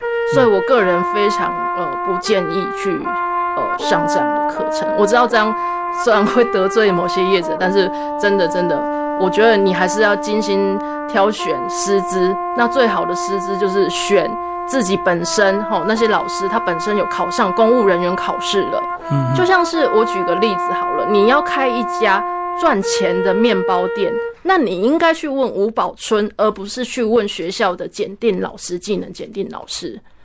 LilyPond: \new Staff \with { instrumentName = "trombone" } { \time 4/4 \tempo 4 = 79 ais'4 f'2 g'4 | f'4 d'4 dis'4 f'4 | g'4 f'8. dis'16 d'2~ | d'2. f'4~ |
f'1 | e'4 f'2.~ | f'4 e'4 f'2~ | f'2 ais'2 | }